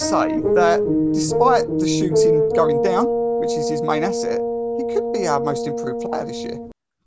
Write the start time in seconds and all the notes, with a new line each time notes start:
0.00 D#4
0.43 G#3
0.85 D#3
1.29 A#3
1.67 D#3
2.11 A3
2.49 A#3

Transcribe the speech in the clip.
say that despite the shooting going down, which is his main asset, he could be our most improved player this year?